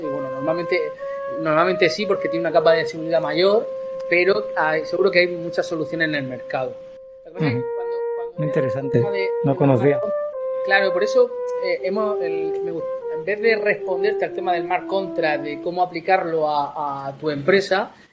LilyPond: \new Staff \with { instrumentName = "horn" } { \time 4/4 \tempo 4 = 122 c''2 cis''4 dis''4 | cis''4 ais'4 c''2~ | c''1~ | c''2. ais'4~ |
ais'4 c''4 ais'4. c''8 | d''4 c''2 b'4 | g'2 c''8 ais'8 gis'4 | g'4 f'4 e'2 | }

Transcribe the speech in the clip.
Y bueno, normalmente, normalmente sí, porque tiene una capa de seguridad mayor, pero seguro que hay muchas soluciones en el mercado. cuando, Interesante. no conocía. claro, por eso eh, hemos, en vez de responderte al tema del mar contra, de cómo aplicarlo a, a tu empresa,